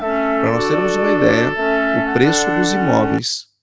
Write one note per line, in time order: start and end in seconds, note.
0.00 0.51 A3
0.00 0.53 C#4
0.00 3.19 A4
0.00 0.51 E5
0.52 1.03 D3
0.52 1.55 F#4
0.52 1.54 D5
1.03 1.55 D4
1.55 2.20 A3
1.55 2.20 C#4
1.55 2.05 E5
2.05 3.19 F#5
2.20 3.19 D3
2.20 2.71 D4
2.71 3.19 C#4